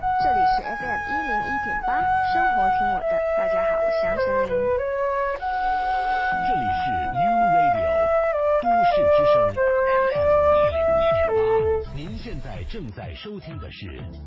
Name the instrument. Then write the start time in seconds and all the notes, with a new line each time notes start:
flute
0.00 F#5
0.63 G#5
1.81 F#5
3.00 E5
4.16 C5
4.48 B4
4.77 C#5
5.39 F#5
7.14 F5
7.74 E5
8.32 D5
8.63 F5
8.91 D5
9.55 C5
10.11 D5
10.71 E5
11.27 A4